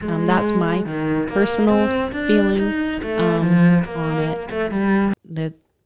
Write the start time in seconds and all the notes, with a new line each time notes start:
0.01 G#3
0.85 D#3
1.28 A#3
1.69 C4
2.12 D4
2.58 D#4
3.02 A3
3.41 F3
3.84 A#3
4.50 A3
4.70 G3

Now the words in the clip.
Um, that's my personal feeling um, on it that